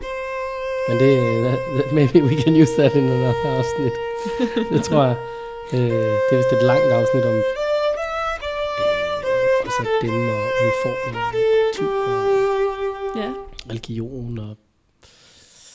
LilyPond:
\new Staff \with { instrumentName = "violin" } { \time 4/4 \tempo 4 = 143 c''1~ | c''4 ais'2.~ | ais'1~ | ais'2 c''2~ |
c''2 d''4 e''4 | d''2 c''4 b'8 a'8 | c''2~ c''8 ais'8 a'4 | g'1 | }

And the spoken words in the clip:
Men det, that, that, maybe we can use that in another afsnit. det tror jeg. Øh, det er vist et langt afsnit om øh, også dem og uniformer og kultur og Ja, religion og